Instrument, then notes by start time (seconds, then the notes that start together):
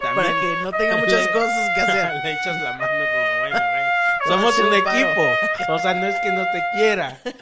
trumpet
0.00 C#5
0.72 D#5
1.40 F5
2.08 F#5
2.79 D#5
3.50 F5
4.20 C#5
4.85 D#5
5.57 F5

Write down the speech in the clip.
sí, para que no tenga muchas Le- cosas que hacer. Le echas la mano como, bueno, güey. Somos un un equipo. O sea, no es que no te quiera.